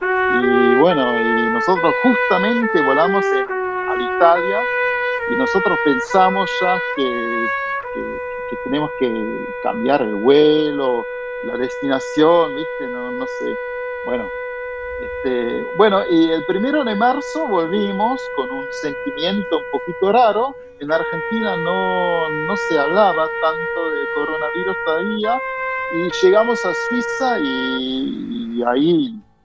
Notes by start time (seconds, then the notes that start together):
0.01 F#4
0.41 G4
0.89 A4
1.75 B4
2.61 A4
3.03 G4
3.49 F#4
4.34 B4
5.19 A#4
6.09 B4
6.95 C#5
7.83 B4
20.89 A#4
25.23 C5
26.09 A#4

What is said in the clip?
y bueno, y nosotros justamente volamos a Italia y nosotros pensamos ya que, que- que tenemos que cambiar el vuelo, la destinación, ¿viste? No, no sé. Bueno, este, bueno, y el primero de marzo volvimos con un sentimiento un poquito raro. En Argentina no, no se hablaba tanto de coronavirus todavía. Y llegamos a Suiza y, y ahí